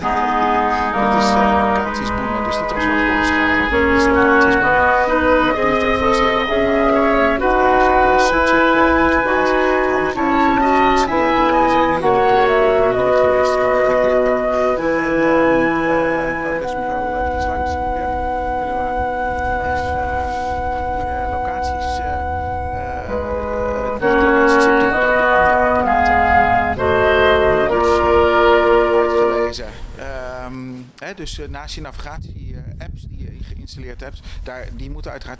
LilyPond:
<<
  \new Staff \with { instrumentName = "flute" } { \time 4/4 \tempo 4 = 65 gis'4 ais'4 b'2 | cis''4 dis''2 e''4 | fis''4 gis''2 a''4 | gis''4 fis''8 e''8 dis''2 |
gis''2 fis''2~ | fis''1~ | fis''4 b'4 cis''4 dis''4 | f''4 dis''4 d''2 | }
  \new Staff \with { instrumentName = "oboe" } { \time 4/4 dis'2. gis'4~ | gis'8 fis'4 b'8 dis''4. cis''8 | b'2. cis''8 dis''8 | e''8 dis''8 cis''4 b'2~ |
b'1~ | b'1~ | b'2 fis'2 | gis'4 c''4 ais'2 | }
  \new Staff \with { instrumentName = "clarinet" } { \time 4/4 b4 ais4 gis4 dis'4 | cis'4 b8 dis'8 gis'8 a'8 gis'4 | fis'4 e'4 fis'4 e'8 fis'8 | e'4 fis'2. |
e'2 dis'2~ | dis'1~ | dis'2 cis'4 b4~ | b4 fis'4 f'2 | }
  \new Staff \with { instrumentName = "bassoon" } { \time 4/4 gis4 g4 gis2 | ais4 b4 c'4 cis'4 | dis'4 e'4 dis'4 cis'4 | b4 ais4 b4 b,4 |
e2 b2~ | b1~ | b4 gis4 ais4 b4 | gis4 a4 ais2 | }
>>